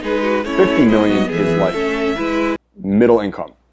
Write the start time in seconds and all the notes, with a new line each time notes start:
0.00 G#3 D#4 G#4 B4
0.22 F#4
0.44 A3 C#4 E4 C#5
0.84 G#3 B3 D#5
1.08 F#3 F#4
1.27 E3 G#4 E5
1.72 A3 C#4 A4
2.15 G#3 E4 B4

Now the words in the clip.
50 million is like middle income.